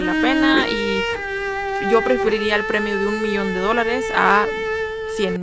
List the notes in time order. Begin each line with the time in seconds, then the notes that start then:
0.00 D#4
0.60 A#4
1.15 G4
2.29 A4